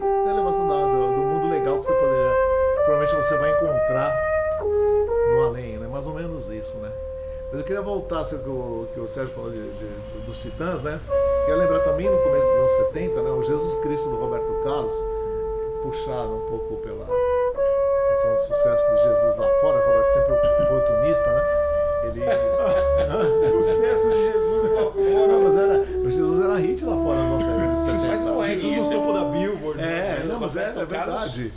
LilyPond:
\new Staff \with { instrumentName = "horn" } { \time 4/4 \tempo 4 = 65 g'2 c''4 d''4 | dis''4 gis'8 ais'8 c''2~ | c''1 | cis''4 c''4 a'2~ |
a'2~ a'8 b'8 cis''4 | d''4 cis''4 d''2 | cis''4 a'2 g'4 | fis'4 e'2 d'4 | }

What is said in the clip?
da elevação da- do, do mundo legal que você poderia, provavelmente você vai encontrar no além, né? Mais ou menos isso, né? Mas eu queria voltar assim, que, o, que o Sérgio falou de, de- dos Titãs, né? Queria lembrar também no começo dos anos 70, né? O Jesus Cristo do Roberto Carlos, puxado um pouco pela função do sucesso de Jesus lá fora, Roberto sempre oportunista, né? Ele. Sucesso de Jesus lá fora. Não, mas era, o Jesus era hit lá fora nos anos 70. Mas não é Jesus isso. no topo da Billboard. É, né? não, mas é, é verdade.